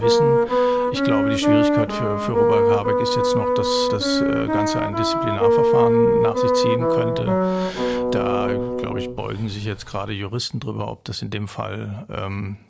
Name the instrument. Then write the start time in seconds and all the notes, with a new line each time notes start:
bassoon
0.00 A#3
0.48 B3
0.92 C#4
1.41 D4
1.87 G#3
2.32 A#3
2.82 B3
3.98 C#4
4.46 D#4
4.92 E4
5.38 A#3
6.32 B3
6.78 E3
7.25 F#3
7.74 B2